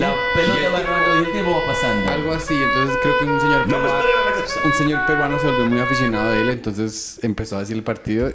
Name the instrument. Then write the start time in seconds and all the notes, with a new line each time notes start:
oboe
0.00 B4
0.84 C#5
1.23 B4
2.46 C#5
2.87 B4
3.26 A#4
3.67 B4
4.48 C#5
4.91 F#4
5.28 B4
5.71 C#5
6.12 B4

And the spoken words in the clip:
La pelota va rodando y el tiempo va pasando. Algo así, entonces creo que un señor No me peruano- un señor peruano se volvió muy aficionado de él, entonces empezó a decir el partido